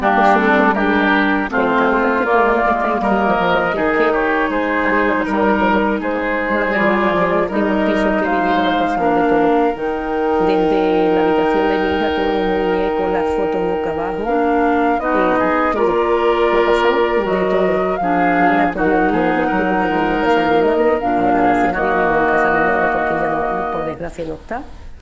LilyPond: <<
  \new Staff \with { instrumentName = "flute" } { \time 4/4 \tempo 4 = 80 g'8 a'8 ais'4 c''4 d''4 | dis''4. cis''8 c''4 ais'4 | c''4 d''4 dis''4 f''4~ | f''4 g''2.~ |
g''2. f''4 | dis''4 d''2 dis''4 | f''4 fis''2 f''8 dis''8 | f''4 dis''2. | }
  \new Staff \with { instrumentName = "oboe" } { \time 4/4 d'4 g'4 f'2 | ais'4 gis'8 g'8 gis'4 ais'4 | gis'2 ais'4 c''4 | ais'1~ |
ais'1 | fis'8 gis'8 ais'2. | gis'4 fis'8 gis'8 ais'2~ | ais'8 gis'8 fis'2. | }
  \new Staff \with { instrumentName = "clarinet" } { \time 4/4 ais8 c'8 d'4 c'4 ais4~ | ais4 dis'2.~ | dis'4 f'4 dis'2 | d'4 dis'2.~ |
dis'2. d'4 | dis'4 f'2 fis'4 | d'4 dis'2. | d'4 ais2. | }
  \new Staff \with { instrumentName = "bassoon" } { \time 4/4 g2 a4 ais8 gis8 | g8 f8 dis4 gis4 g4 | gis4 g8 f8 g4 gis4 | ais4 dis2.~ |
dis2. ais4 | b4 ais2 fis4 | f4 dis8 f8 fis8 gis8 ais4 | ais,4 dis2. | }
>>